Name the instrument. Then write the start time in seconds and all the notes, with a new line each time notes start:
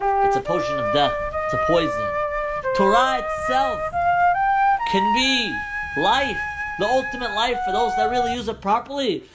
flute
0.00 G4
0.44 D5
1.31 D#5
1.75 D5
2.63 C5
3.03 D#5
3.92 F5
4.34 G5
4.78 A#5
5.21 G#5
7.49 F#5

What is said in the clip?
It's a potion of death. It's a poison. Torah itself can be life, the ultimate life for those that really use it properly.